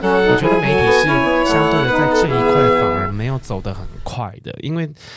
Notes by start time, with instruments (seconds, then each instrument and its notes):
0.00 bassoon F#3, saxophone C#4, violin A4, oboe F#5
0.22 saxophone D#4
0.40 bassoon F3, saxophone E4, violin G#4, oboe G#5
0.62 bassoon F#3, saxophone F#4, violin A4
0.84 bassoon B3
1.03 bassoon C#4, saxophone E4, violin C#5
1.22 bassoon B3
1.45 bassoon A3, oboe F#5
1.85 bassoon B3, saxophone D#4, violin B4
2.10 violin A4
2.25 bassoon E3, saxophone B3, violin G#4, oboe E5